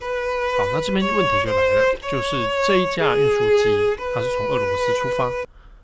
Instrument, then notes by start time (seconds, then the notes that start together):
violin
0.00 B4
1.00 C#5
1.46 C5
2.02 C#5
2.98 G#4
3.98 B4